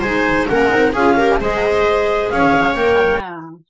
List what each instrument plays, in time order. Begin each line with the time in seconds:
0.00 double bass G#3, clarinet D#4 G#5, viola C5
0.47 double bass A#3, clarinet C#4 F#5, viola A#4
0.69 double bass C4, clarinet D#4
0.93 double bass C#4, clarinet F4 F5, viola G#4
1.16 clarinet G4, viola A#4
1.40 double bass G#3, clarinet G#4 D#5, viola C5
2.29 double bass C#4, viola C#5, clarinet F5
2.74 double bass A#3, clarinet A#4 G5